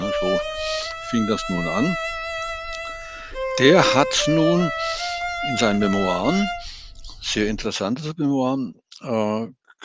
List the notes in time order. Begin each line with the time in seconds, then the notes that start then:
0.00 D5
0.42 D#5
0.83 E5
3.34 C5
4.17 D5
4.58 E5
4.97 F5
5.79 E5
6.23 F5